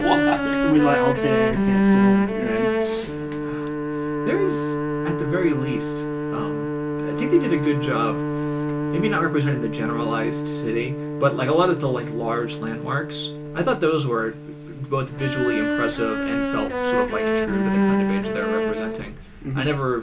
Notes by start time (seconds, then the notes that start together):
0.00 D4
0.36 C#4
0.77 B3
1.15 A3
1.55 G3
2.27 A3
3.06 D3
15.19 D4
15.95 C#4
16.70 B3
17.10 A3
17.48 G3
18.22 A3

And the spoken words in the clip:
why. Which why Altair can't swim. Right. There is, at the very least, um, I think they did a good job. Maybe not representing the generalized city, but like a lot of the like large landmarks. I thought those were both visually impressive and felt sort of like true to the kind of age they're representing. Mm-hmm. I never